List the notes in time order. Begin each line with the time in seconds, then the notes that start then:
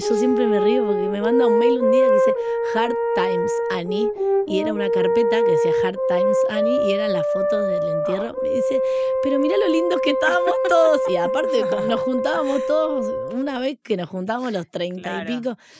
0.00 G#4
1.20 A#4
1.79 C5
2.35 A#4
3.84 G#4
4.16 G4
4.47 D#4
4.75 A#4
5.94 C5
6.52 D5
8.33 C5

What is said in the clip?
Yo siempre me río porque me manda un mail un día que dice Hard Times Annie. Y era una carpeta que decía Hard Times Annie y eran las fotos del entierro. Me dice, pero mira lo lindos que estábamos todos. Y aparte, nos juntábamos todos, una vez que nos juntábamos los treinta y pico.